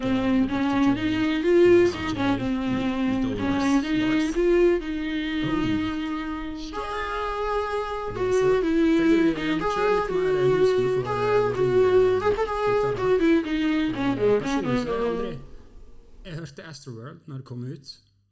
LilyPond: \new Staff \with { instrumentName = "viola" } { \time 4/4 \tempo 4 = 125 c'4 cis'4 dis'4 f'4 | dis'8 cis'8 c'2 cis'4 | dis'4 f'4 dis'2~ | dis'2 gis'2~ |
gis'4 fis'4 e'4. dis'8 | gis'4 fis'2 gis'4 | fis'4. gis'16 a'16 gis'4 fis'8 e'8 | dis'4 cis'8 gis8 cis'8 b8 ais4 | }